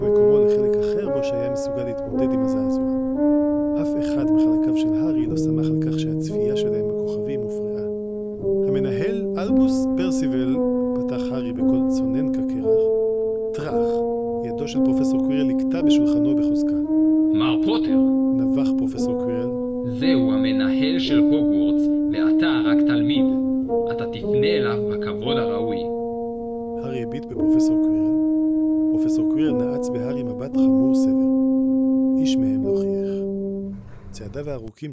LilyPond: \new Staff \with { instrumentName = "tuba" } { \time 4/4 \tempo 4 = 57 gis4 cis'4 c'4 d'4 | dis'4 dis4 gis2 | g4 c'4 b4 c'4 | a4 ais4 c'4 d'4 |
dis'4 c'4 b4 c'4 | d'4 dis'8 d'8 c'8 ais8 gis4 | ais2 dis'2 | b4 c'2 g4 | }